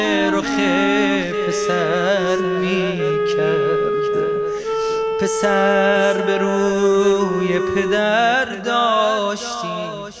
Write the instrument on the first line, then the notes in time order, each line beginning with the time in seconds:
clarinet
0.00 D#4
0.40 C#4
1.27 G#4
2.12 F#4
2.95 G#4
4.62 A4
6.78 G4
7.16 F#4